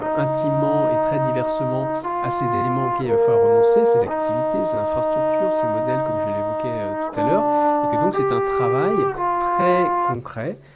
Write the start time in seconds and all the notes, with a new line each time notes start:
0.00 D#4
2.03 F4
3.04 A#3
4.07 D#4
7.12 D4
8.13 G4
9.16 F4